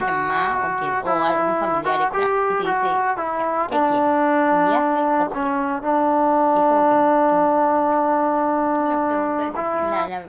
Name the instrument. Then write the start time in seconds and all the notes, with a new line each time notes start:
trombone
0.00 F#4
1.05 E4
1.84 F#4
2.13 G4
2.65 F#4
3.17 E4
3.71 D4
5.33 C#4
5.82 D4
9.56 E4